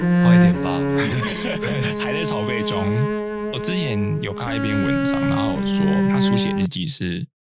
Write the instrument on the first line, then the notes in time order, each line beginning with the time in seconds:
cello
0.00 F3
0.53 C#3
1.14 G#3
4.46 C#4
5.55 G3